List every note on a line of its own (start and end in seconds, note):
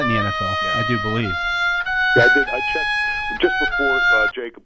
0.00 1.22 D#5
1.22 1.84 F5
1.85 2.46 F#5
2.46 3.39 G#5
3.42 3.71 F#5
3.71 4.31 F5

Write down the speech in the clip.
in the NFL. Yeah. I do believe. Yeah, I did. I checked just before uh, Jacob